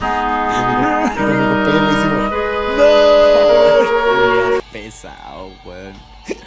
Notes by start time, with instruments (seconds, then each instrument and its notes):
0.00 bassoon G#3, clarinet B3, oboe D#4, flute G#4
1.13 bassoon G3, clarinet D#4, oboe A#4, flute D#5
2.30 bassoon G#3, clarinet G#4, oboe B4
3.47 bassoon A#3, oboe A#4, flute C#5
4.05 clarinet F#4